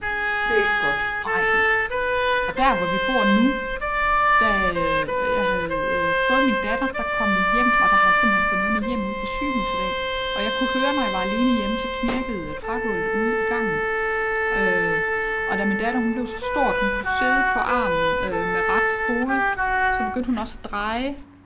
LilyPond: \new Staff \with { instrumentName = "oboe" } { \time 4/4 \tempo 4 = 95 gis'2 a'4 b'4 | c''2 d''4. c''8 | b'4 c''2 d''4~ | d''2 c''2~ |
c''1 | a'1~ | a'2 b'4 fis'4 | b'4 a'4. g'8 fis'4 | }